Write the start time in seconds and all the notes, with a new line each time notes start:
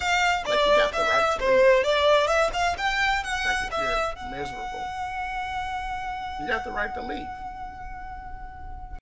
0.00 F5
0.45 D5
0.92 E5
1.39 C5
1.83 D5
2.27 E5
2.53 F5
2.77 G5
3.23 F#5
3.71 E5
4.15 F#5